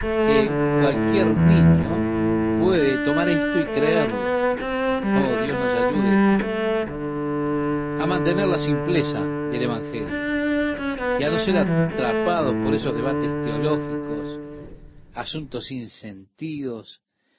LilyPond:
\new Staff \with { instrumentName = "cello" } { \time 4/4 \tempo 4 = 131 a4 d4 a,4 e,4 | a,2 d'2 | a4 b4 c'4 g8 a8 | b4 g4 a4 d4~ |
d1~ | d2 d'4. cis'8 | b8 a8 g8 e8 a4 a,4 | d1 | }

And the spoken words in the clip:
que cualquier niño puede tomar esto y creerlo. Oh, Dios nos ayude a mantener la simpleza del Evangelio y a no ser atrapados por esos debates teológicos, asuntos sin sentidos